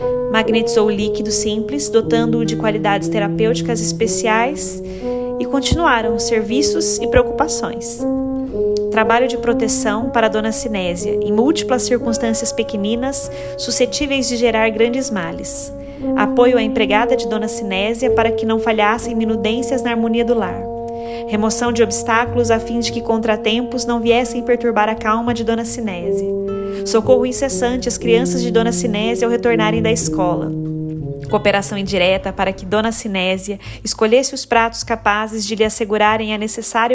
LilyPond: \new Staff \with { instrumentName = "tuba" } { \time 4/4 \tempo 4 = 60 b8 ais8 gis4 dis4 e4 | fis4 b4 ais8 gis8 ais4 | c'8 gis8 ais8 c'8 cis'4 gis4 | cis'1 |
c'4 ais4 a4 ais4~ | ais1~ | ais2 g4 gis8 fis8 | f4 fis8 e8 dis4 cis4 | }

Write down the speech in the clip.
magnetizou o líquido simples, dotando-o de qualidades terapêuticas especiais e continuaram serviços e preocupações. Trabalho de proteção para a dona Sinésia, em múltiplas circunstâncias pequeninas suscetíveis de gerar grandes males. Apoio à empregada de dona Sinésia para que não falhassem minudências na harmonia do lar. Remoção de obstáculos a fim de que contratempos não viessem perturbar a calma de dona Sinésia Socorro incessante às crianças de Dona Sinésia ao retornarem da escola. Cooperação indireta para que Dona Sinésia escolhesse os pratos capazes de lhe assegurarem a necessária